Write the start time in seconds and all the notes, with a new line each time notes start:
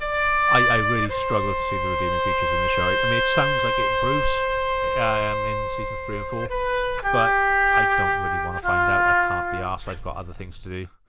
0.00 D5
1.09 C5
6.49 B4
7.02 G4
8.62 F4